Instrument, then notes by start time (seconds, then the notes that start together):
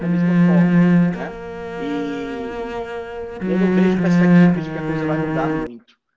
cello
0.00 F3
1.14 A#3
3.40 F#3
3.97 F3
4.54 D#3